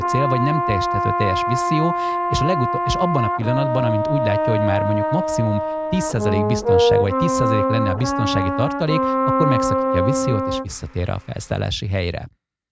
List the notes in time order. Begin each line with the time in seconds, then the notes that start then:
0.00 F4
3.41 D#4
6.17 G#3
6.62 A#3
7.07 C4
7.98 C#4
8.86 C4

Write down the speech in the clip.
cél, vagy nem teljesíthető teljes misszió, és, a legutó- és abban a pillanatban, amint úgy látja, hogy már mondjuk maximum 10% biztonság, vagy 10% lenne a biztonsági tartalék, akkor megszakítja a missziót, és visszatér a felszállási helyre.